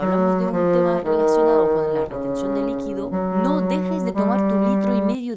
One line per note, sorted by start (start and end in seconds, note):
0.00 0.52 F#3
0.52 1.03 F3
1.03 2.06 D#3
2.09 3.10 C#3
3.10 4.13 F#3
4.13 5.15 G3